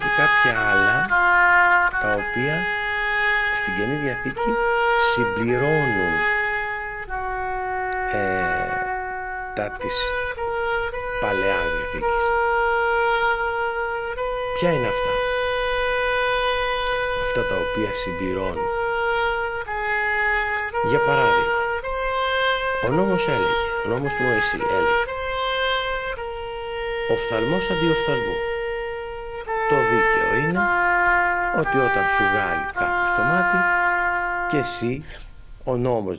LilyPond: \new Staff \with { instrumentName = "oboe" } { \time 4/4 \tempo 4 = 55 gis'8 fis'8 f'8. fis'16 gis'2 | ais'4 gis'4. fis'4.~ | fis'4 b'8 ais'8 b'4 ais'4~ | ais'4 b'2.~ |
b'4 ais'4 gis'4 ais'4 | c''4 ais'4 gis'8 ais'8 c''4 | ais'2. a'4 | f'4 g'4 f'2 | }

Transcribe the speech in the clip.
και κάποια άλλα τα οποία στην Καινή Διαθήκη συμπληρώνουν ε, τα της Παλαιάς Διαθήκης. Ποια είναι αυτά; Αυτά τα οποία συμπληρώνουν. Για παράδειγμα, ο νόμος έλεγε, ο νόμος του Μωυσή έλεγε οφθαλμός αντιοφθαλμού. Το δίκαιο είναι ότι όταν σου βγάλει κάποιος το μάτι και εσύ, ο νόμος